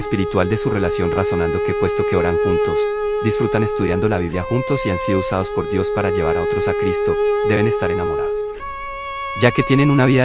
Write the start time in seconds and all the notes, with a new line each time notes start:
0.00 G#4
4.32 C5
5.34 G#4
8.59 C#5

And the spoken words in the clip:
espiritual de su relación razonando que puesto que oran juntos, disfrutan estudiando la Biblia juntos y han sido usados por Dios para llevar a otros a Cristo, deben estar enamorados. Ya que tienen una vida